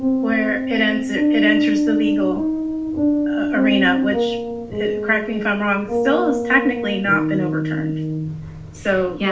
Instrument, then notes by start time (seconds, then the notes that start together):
tuba
0.00 C4
1.16 D4
2.35 D#4
2.96 D4
3.54 C4
4.12 A#3
4.71 G#3
5.88 A#3
7.07 D#3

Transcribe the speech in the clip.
where it, it enters the legal uh, arena, which, uh, correct me if I'm wrong, still has technically not been overturned. So yeah.